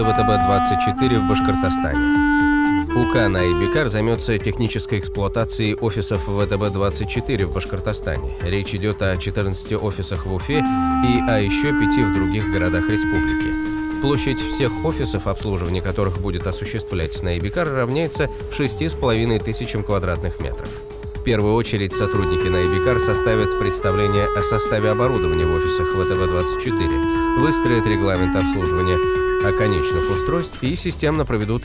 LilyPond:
\new Staff \with { instrumentName = "clarinet" } { \time 4/4 \tempo 4 = 63 b4 c'4 d'4 e'8 f'8 | g'1~ | g'2. c'4 | d'4 dis'2. |
gis'1~ | gis'2. fis'4~ | fis'4 gis'4 fis'2 | e'4. cis'8 fis'2 | }